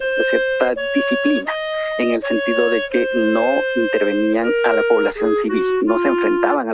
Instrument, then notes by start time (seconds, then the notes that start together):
clarinet
0.00 C5
0.75 C#5
1.45 D#5
2.22 C#5
2.91 C5
4.41 A#4
5.15 G#4
5.46 F#4
5.84 F4